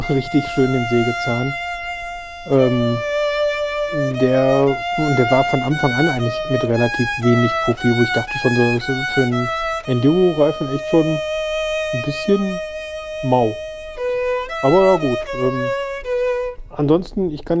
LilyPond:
\new Staff \with { instrumentName = "violin" } { \time 4/4 \tempo 4 = 116 f''1~ | f''4 d''2. | dis''4 f''2 fis''4 | dis''4 gis''4 e''4 fis''4 |
gis''4 fis''4 e''4 dis''4~ | dis''1~ | dis''2. b'4 | e''4 dis''8 cis''4. b'4 | }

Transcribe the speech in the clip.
richtig schön den Sägezahn. Ähm, der, und der war von Anfang an eigentlich mit relativ wenig Profil, wo ich dachte schon, das ist für einen Enduro-Reifen echt schon ein bisschen mau. Aber ja, gut. Ähm, ansonsten, ich kann